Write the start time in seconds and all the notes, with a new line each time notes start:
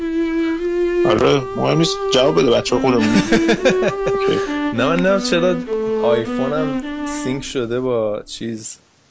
0.00 E4
0.59 F4
1.19 G4
2.69 C4
2.97 D4
3.25 E4
3.58 F#4
3.87 G4
4.46 D4
4.74 C4
5.06 B3
5.67 A3
6.24 B3
6.53 C4
6.82 D4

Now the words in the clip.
آره مهم نیست. جواب بده بچه خودمون. نه من نه چرا آیفونم سینک شده با چیز